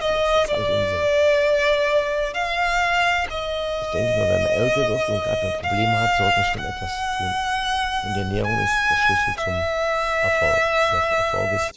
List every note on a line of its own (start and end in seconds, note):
0.00 0.47 D#5
0.47 2.33 D5
2.33 3.27 F5
3.30 5.62 D#5
5.62 6.56 F5
6.57 8.43 F#5
8.43 9.37 G#5
9.37 11.71 E5